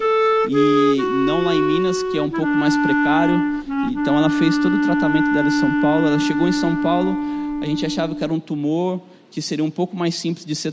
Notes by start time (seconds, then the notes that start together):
0.00 A4
0.51 G#4
0.95 F#4
2.30 E4
2.41 D4
3.65 C#4
3.92 D4